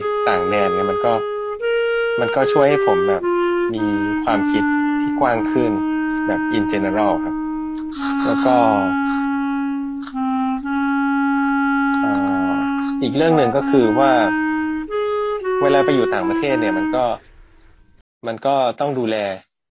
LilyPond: \new Staff \with { instrumentName = "clarinet" } { \time 4/4 \tempo 4 = 113 gis'2. ais'4~ | ais'8 gis'8 g'4 f'4 dis'4 | d'2 dis'2~ | dis'2. cis'4~ |
cis'2. c'4 | cis'1~ | cis'4 b8 cis'8 dis'2 | gis'4 fis'4. e'8 dis'4 | }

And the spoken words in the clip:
ต่างแดนเงี้ยมันก็มันก็ช่วยให้ผมแบบมีความคิดที่กว้างขึ้น แบบ in general ครับ แล้วก็อีกเรื่องหนึ่งก็คือว่าเวลาไปอยู่ต่างประเทศเนี่ย มันก็มันก็ต้องดูแล